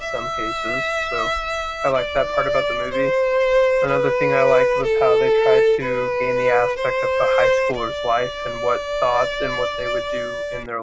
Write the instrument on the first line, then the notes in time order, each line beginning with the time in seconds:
violin
0.00 E5
1.95 D5
2.91 C5
3.87 B4
4.83 A4
5.80 B4
6.76 C5
7.74 D5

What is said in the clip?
some cases. So I like that part about the movie. Another thing I liked was how they tried to gain the aspect of a high schooler's life and what thoughts and what they would do in their